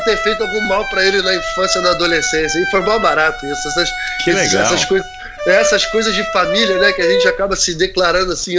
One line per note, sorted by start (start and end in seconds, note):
0.00 0.39 E5
0.39 0.79 F#5
0.80 1.20 G5
1.22 2.00 E5
2.00 2.40 F#5
2.43 2.79 G5
2.79 3.18 E5
3.18 5.38 F#5
5.38 5.78 D5
5.80 6.40 E5
6.42 6.59 D5
6.59 6.98 C#5
6.98 7.38 B4